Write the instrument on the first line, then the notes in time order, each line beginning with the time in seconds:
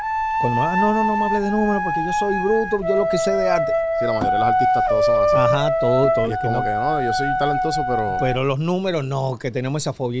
flute
0.00 A5
1.40 G#5
2.81 E5
4.20 F#5
4.87 D5
5.57 E5
6.28 F#5